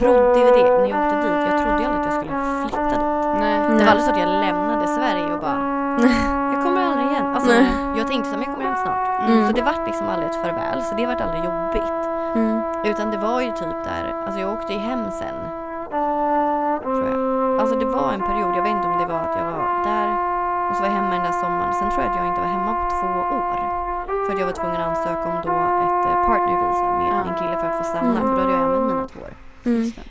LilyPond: \new Staff \with { instrumentName = "trombone" } { \time 4/4 \tempo 4 = 66 b4 d'4. cis'8 d'4~ | d'2 cis'2~ | cis'4. fis'4 e'4.~ | e'1~ |
e'4. d'4 c'4. | f'4 e'8 f'2~ f'8~ | f'2~ f'8 g'8 e'4 | f'2 e'4 c'4 | }